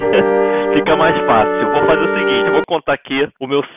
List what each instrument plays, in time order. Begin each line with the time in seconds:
0.00 tuba G3, trombone A#3, horn D4, trumpet G4
0.87 tuba F#3, trombone D4, trumpet A4, horn A4
1.77 tuba G3, trumpet A#4
2.20 horn G4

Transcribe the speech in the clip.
Fica mais fácil. Vou fazer o seguinte, eu vou contar aqui o meu.